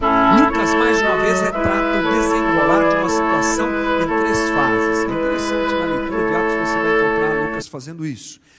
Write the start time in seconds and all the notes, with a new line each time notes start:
0.00 A2 C#4 E4 A4
0.49 A3 E4 A4 C#5
1.01 G#3 F#4 D#5
1.27 F#3
1.51 G#3 E4 B4 E5
2.02 A3 C#5
2.29 A4
2.55 E3 D5
2.78 G#4
3.02 A3 A4 C#5
3.56 G#3 B4
4.07 A3 A4 C#5
5.06 G#3 B4
6.09 A3 A4 C#5